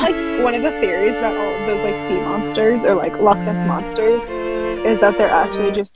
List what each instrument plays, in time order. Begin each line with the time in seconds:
0.00 viola E4, violin A4 E5
0.06 cello C#4
0.51 viola D4, cello D4, violin F5
1.52 cello D3
3.29 cello F3
3.79 cello A#3, violin A#4
4.27 cello A3, viola F4, violin C5
4.75 cello A#3, violin A#4 D5
5.25 cello A3, viola G4
5.50 cello G3, violin D#5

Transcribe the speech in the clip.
like one of the theories about all of those like sea monsters or like Loch Ness monsters? Is that they're actually just